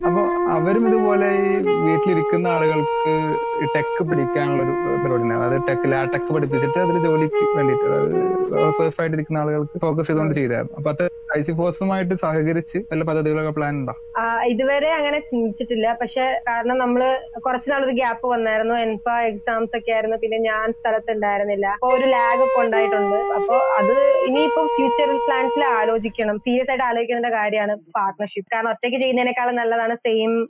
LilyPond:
\new Staff \with { instrumentName = "saxophone" } { \time 4/4 \tempo 4 = 74 f'4 fis'4 gis'4 ais'4~ | ais'4 f'2. | ais'4 gis'4 fis'8 gis'8 ais'4~ | ais'1~ |
ais'1~ | ais'1~ | ais'2. c''4 | g'4 c''4 ais'2 | }